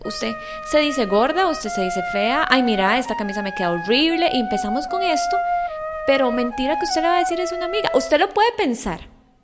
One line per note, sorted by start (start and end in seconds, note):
0.02 1.64 D#5
1.64 2.41 F5
2.41 3.02 F#5
3.04 3.21 A#5
3.21 4.02 G#5
4.08 4.88 F#5
4.88 5.68 F5
5.68 6.49 D#5
6.50 6.88 G#5
6.88 7.29 F#5
7.29 8.10 E5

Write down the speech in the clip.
Usted se dice gorda, usted se dice fea, ay mira, esta camisa me queda horrible y empezamos con esto, pero mentira que usted le va a decir es una amiga. Usted lo puede pensar,